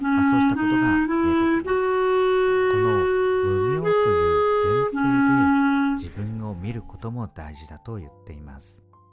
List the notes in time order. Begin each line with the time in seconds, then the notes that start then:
0.00 C#4
0.55 D#4
1.07 E4
1.64 F#4
3.81 G#4
4.91 C#4